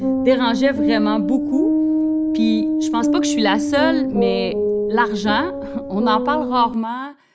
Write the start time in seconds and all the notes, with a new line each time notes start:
0.00 C4
0.76 D4
1.49 D#4
3.00 D4
3.75 C4
4.15 A#3
4.48 G#3
5.25 C#4
5.98 B3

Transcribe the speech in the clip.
dérangeait vraiment beaucoup. Puis je pense pas que je suis la seule, mais l'argent, on en parle rarement